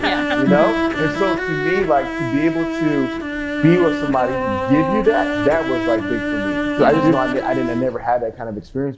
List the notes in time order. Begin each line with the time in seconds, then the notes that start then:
0.00 D4
0.46 E4
0.93 D4
1.15 E4
1.37 F#4
1.84 E4
3.20 D4
4.14 C4
5.05 D4
5.54 E4
5.99 D4
6.90 C4
7.13 D4
7.38 E4